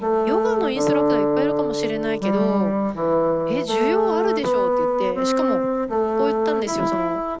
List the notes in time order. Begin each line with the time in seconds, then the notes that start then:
0.00 A3
0.74 D3
2.20 G3
2.95 E3
3.67 A3
4.41 B3
5.14 C4
5.89 A3
6.66 E4